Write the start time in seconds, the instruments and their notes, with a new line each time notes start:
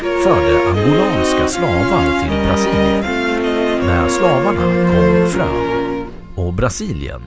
0.00 cello A#3, viola F4, violin A#4 C#5
0.73 viola D#4, violin G#4 D#5
0.79 cello C4
1.15 violin F#4
1.51 cello C#4, viola C#4, violin F4 F5
2.27 cello G3, violin A#4 D#5
3.01 cello A3, viola C4, violin F4 F5
3.43 violin D#5
3.78 cello A#3, violin C#5
4.20 viola A#3
4.57 cello F3, violin C5
4.93 viola A3
5.30 cello A#2, viola C#4, violin A#4